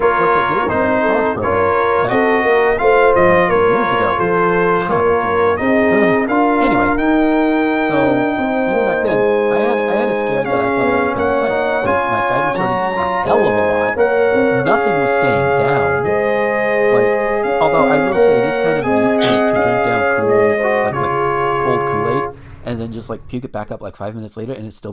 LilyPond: <<
  \new Staff \with { instrumentName = "trumpet" } { \time 4/4 \tempo 4 = 86 cis''4 c''4 cis''4 dis''4 | f''8 dis''8 cis''4 c''4 cis''4 | dis''4 f''4 g''2~ | g''4 gis''2 f''4 |
fis''4 gis''4 ais''4 gis''4 | fis''4 f''2 dis''4~ | dis''4 f''4 fis''4 gis''8 fis''8 | f''4 dis''4 cis''2 | }
  \new Staff \with { instrumentName = "horn" } { \time 4/4 ais'4. a'8 ais'4 a'8 ais'8 | c''4 ais'4 a'4 ais'4 | gis'4 ais'2. | c''2. gis'4 |
cis''2. c''4 | cis''2. c''4~ | c''4 cis''2 dis''4~ | dis''8 cis''4 c''8 gis'2 | }
  \new Staff \with { instrumentName = "trombone" } { \time 4/4 f'4 dis'4 f'4 fis'4 | f'1 | dis'4 f'4 dis'2~ | dis'2. cis'4~ |
cis'8 dis'8 f'4 fis'8 f'8 dis'4 | ais'4 gis'2.~ | gis'2 ais'4 gis'4~ | gis'4. fis'8 f'2 | }
  \new Staff \with { instrumentName = "tuba" } { \time 4/4 ais4 c'4 cis'4 c'8 ais8 | a8 f8 ais4 f4 ais4 | c'4 d'4 dis'4. d'8 | c'8 ais8 gis2 cis'8 b8 |
ais4 cis'4 fis4 gis4 | ais8 c'8 cis'4 cis4 gis4~ | gis4 cis'8 c'8 ais4 c'4 | cis'4 gis4 cis2 | }
>>